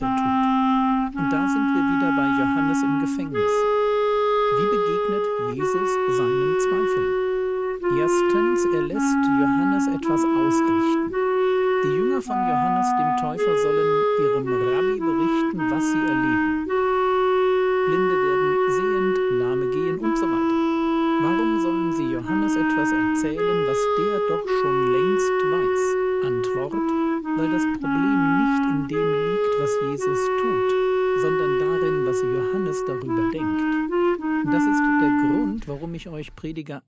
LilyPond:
\new Staff \with { instrumentName = "clarinet" } { \time 4/4 \tempo 4 = 54 c'4 cis'2 gis'4~ | gis'4 fis'2 f'4 | cis'4 e'4 fis'4 b4 | gis'4 fis'8 e'8 dis'4 fis'4~ |
fis'2 e'2 | dis'4 gis'4 fis'2 | e'8 dis'8 cis'4 gis'4 fis'4~ | fis'4.~ fis'16 e'16 dis'8 f'16 dis'16 d'4 | }